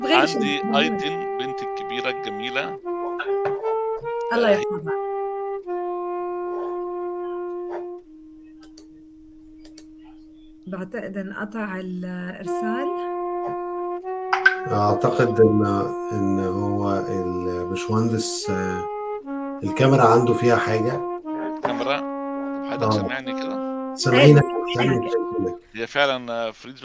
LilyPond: \new Staff \with { instrumentName = "saxophone" } { \time 4/4 \tempo 4 = 75 g'2.~ g'8 f'8 | g'8 a'8 ais'8 gis'8 g'4 f'4~ | f'2 dis'2~ | dis'2.~ dis'8 f'8~ |
f'4. fis'4 f'4.~ | f'2. gis'4 | cis'8 dis'8 f'4. dis'8 cis'4~ | cis'4 c'4 f'2 | }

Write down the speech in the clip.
بغير عندي ايتن بنتي الكبيره الجميله الله آه، يحفظها. بعتقد انقطع الإرسال. أعتقد إن إن هو الباشمهندس آه، الكاميرا عنده فيها حاجة. كاميرا طب حضرتك آه. سامعني كده؟ سامعينك. شايفينك. هي فعلا freeze